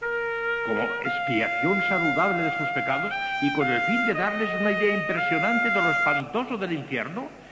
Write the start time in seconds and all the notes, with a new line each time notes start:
0.01 A#4
1.03 F5
3.10 G5
3.60 F5
4.14 D#5
5.16 F5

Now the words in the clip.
como expiación saludable de sus pecados y con el fin de darles una idea impresionante de lo espantoso del infierno